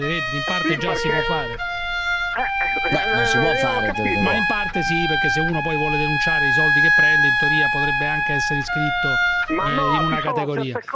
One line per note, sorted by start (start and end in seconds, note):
0.00 0.78 D#5
0.78 1.57 A#4
1.58 2.37 F5
2.38 3.93 G5
3.93 4.72 G#5
4.73 5.52 G5
5.52 8.67 G#5
8.67 9.46 F5
9.47 10.26 D#5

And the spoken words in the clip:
dei redditi. In parte Sì, già si può perché- fare. Eh, Beh, non si può fare, teoricamente. Ma in parte sì, perché se uno poi vuole denunciare i soldi che prende, in teoria potrebbe anche essere iscritto eh, no, in una categoria.